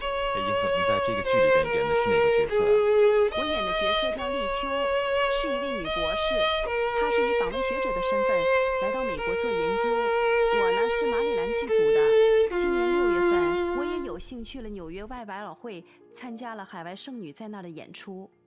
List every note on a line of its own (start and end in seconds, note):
0.00 1.24 C#5
1.24 1.63 C5
1.63 2.47 A#4
2.49 3.31 G#4
3.31 4.14 D#5
4.17 5.84 C#5
5.84 6.66 D#5
6.66 7.49 A#4
7.52 9.17 C5
9.17 11.67 A#4
11.67 12.50 A4
12.50 14.17 F4